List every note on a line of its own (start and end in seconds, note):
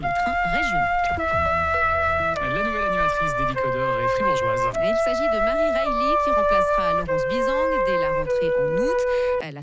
0.02 1.18 F5
1.18 2.35 E5
2.35 3.52 D5
3.55 4.72 C5
4.73 5.84 E5
5.84 7.02 D5
7.06 8.24 C5
8.25 9.41 B4